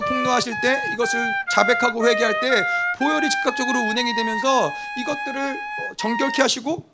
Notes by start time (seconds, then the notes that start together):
0.00 D5
0.50 G#5
1.01 G5
1.46 F5
1.99 D#5
2.48 F5
2.99 G5
3.47 G#5
3.96 A#5
4.46 G#5
5.98 A#5